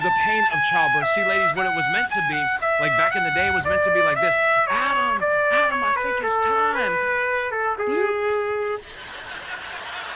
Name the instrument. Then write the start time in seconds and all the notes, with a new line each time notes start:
trumpet
0.00 A5
0.50 G#5
1.01 E5
1.55 F#5
2.09 G#5
2.32 F#5
2.61 E5
3.11 F#5
3.64 D5
4.15 E5
4.66 C#5
5.20 D5
5.71 C#5
5.96 B4
6.22 A4
6.73 B4
7.51 A4
7.78 G#4